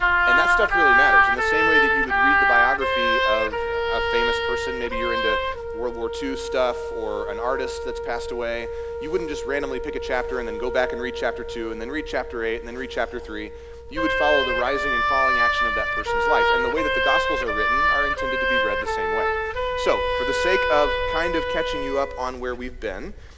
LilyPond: \new Staff \with { instrumentName = "oboe" } { \time 4/4 \tempo 4 = 86 f'4 g'4 a'4 g'4 | c''4 ais'2 c''4 | ais'1~ | ais'1~ |
ais'1 | c''4 d''2 ais'4 | c''4 d''4 c''4 a'4 | b'1 | }